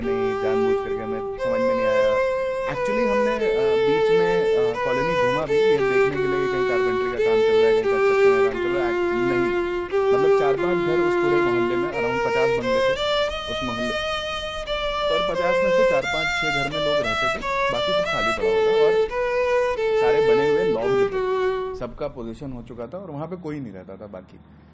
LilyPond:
\new Staff \with { instrumentName = "violin" } { \time 4/4 \tempo 4 = 88 g'2 c''2 | b'4 a'2 b'4 | a'8 g'8 fis'4. a'4 g'8~ | g'8 f'2 g'4 f'8~ |
f'4. ais'4 c''8 d''8 dis''8~ | dis''4. d''4 c''4 f''8~ | f''8 d''8 e''8 cis''8 d''8 e''8 a'4 | b'4 a'4. g'8 fis'4 | }